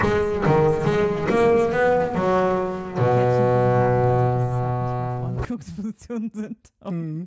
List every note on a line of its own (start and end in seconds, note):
0.01 0.44 G#3
0.45 0.84 D#3
0.84 1.27 G#3
1.29 1.72 A#3
1.72 2.14 B3
2.14 2.98 F#3
2.98 5.44 B2